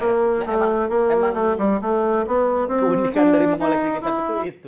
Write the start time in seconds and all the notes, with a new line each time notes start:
0.00 A#3
0.46 A3
0.89 A#3
1.34 A3
1.58 G3
1.81 A3
2.26 B3
2.68 C4
3.13 D4
3.59 D#4
4.01 E4